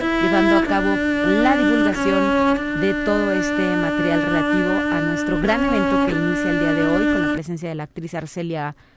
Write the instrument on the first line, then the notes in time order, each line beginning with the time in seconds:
cello
0.00 E4
0.65 D4
1.94 C#4
2.56 D4
5.45 C#4
6.11 D4